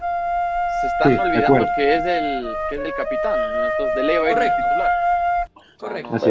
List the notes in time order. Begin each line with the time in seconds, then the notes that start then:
0.00 F5
2.42 D#5
2.75 C#5
3.04 D#5
4.24 F5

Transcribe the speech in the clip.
Se están olvidando que es, el, que es el capitán, entonces de ley va a ir titular. Correcto.